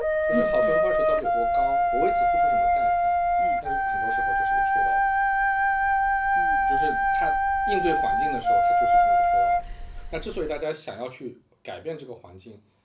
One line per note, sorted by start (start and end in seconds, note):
0.00 1.20 D#5
1.23 3.63 F5
3.63 8.42 G5
8.42 9.62 F5